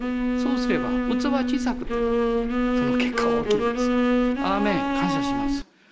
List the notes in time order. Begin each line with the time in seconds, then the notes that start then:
0.00 B3
1.89 A#3
2.50 B3
3.13 A#3
3.45 G#3
3.59 A#3
3.74 B3
4.36 C#4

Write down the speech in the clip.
そうすれば器小さくてもその結果は大きいんですよ。アーメン感謝します。